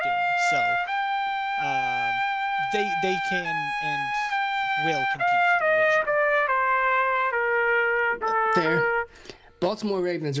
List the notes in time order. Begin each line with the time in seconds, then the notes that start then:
0.00 F5
0.87 G5
3.44 G#5
4.30 G5
5.19 F5
5.60 D#5
6.06 D5
6.47 C5
7.31 A#4
8.21 A4
8.64 A#4